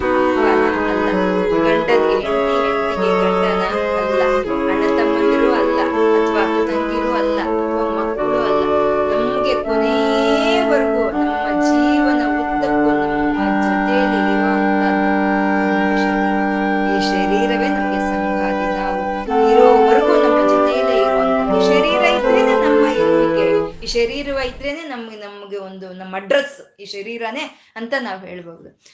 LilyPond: <<
  \new Staff \with { instrumentName = "flute" } { \time 4/4 \tempo 4 = 81 b'2. e''4 | dis''2 cis''2~ | cis''4 b'4 cis''4 d''4~ | d''4 e''2 fis''4~ |
fis''2 g''2~ | g''1~ | g''2 fis''4 d''4 | e''4 d''4 c''4 b'4 | }
  \new Staff \with { instrumentName = "violin" } { \time 4/4 fis'4 gis'2 cis''4~ | cis''4 c''4 gis'2 | a'4 b'4 a'2~ | a'1~ |
a'2 ais'2~ | ais'1 | b'2 a'4. g'8~ | g'4 a'8 b'4 a'4 gis'8 | }
  \new Staff \with { instrumentName = "clarinet" } { \time 4/4 dis'2 e'8 fis'8 gis'4 | a'4 gis'8 fis'8 e'2~ | e'2. fis'4~ | fis'4 cis'2 d'4~ |
d'1~ | d'1~ | d'2 c'4 d'4 | c'4. b8 c'8 d'8 e'4 | }
  \new Staff \with { instrumentName = "bassoon" } { \time 4/4 b8 a8 gis8 fis8 e8 dis8 cis4 | fis4 gis4 cis4 cis'8 b8 | a4 gis4 a4 d4~ | d4 a2 d'4~ |
d'4 d4 g2~ | g1~ | g2 a4 b4 | c'4 fis8 gis8 a4 e4 | }
>>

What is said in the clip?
ಅಪ್ಪನ? ಅಲ್ಲ. ಗಂಡನಿಗೆ ಹೆಂಡತಿ, ಹೆಂಡತಿಗೆ ಗಂಡನ? ಅಲ್ಲ. ಅಣ್ಣ ತಮ್ಮಂದಿರು? ಅಲ್ಲ. ಅಥವಾ ಅಕ್ಕ ತಂಗಿರು? ಅಲ್ಲ. ಅಥವಾ ಮಕ್ಕಳು? ಅಲ್ಲ. ನಮಗೆ ಕೊನೆವರೆಗೂ ನಮ್ಮ ಜೀವನ ಉದ್ದಕ್ಕೂ ನಮ್ಮ ಜೊತೆಯಲ್ಲಿ ಇರೋ ನಮ್ಮ ಶರೀರ. ಈ ಶರೀರವೇ ನಮಗೆ ಸಂಘಾತಿ. ನಾವು ಇರೋವರೆಗೂ ನಮ್ಮ ಜೊತೆಯಲ್ಲೇ ಇರೋ ಅಂಥದ್ದು ಈ ಶರೀರ ಇದ್ರೇನೆ ನಮ್ಮ ಇರುವಿಕೆ. ಈ ಶರೀರ ಇದ್ರೇನೆ ನಮ್ಗೆ, ನಮಗೆ ಒಂದು ನಮ್ಮ ಅಡ್ರೆಸ್ ಈ ಶರೀರನೇ ಅಂತ ನಾವು ಹೇಳ್ಬಹುದು.